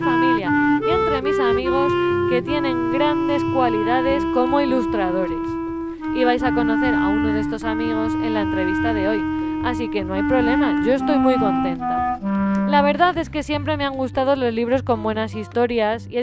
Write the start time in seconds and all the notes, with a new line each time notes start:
0.00 E4
0.43 D4
0.80 A4
1.21 G4
1.62 F4
2.43 E4
5.98 D#4
6.36 D4
7.59 D#4
10.12 D4
10.95 C4
11.77 B3
12.18 G3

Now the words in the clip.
familia y entre mis amigos que tienen grandes cualidades como ilustradores. Y vais a conocer a uno de estos amigos en la entrevista de hoy, así que no hay problema, yo estoy muy contenta. La verdad es que siempre me han gustado los libros con buenas historias y he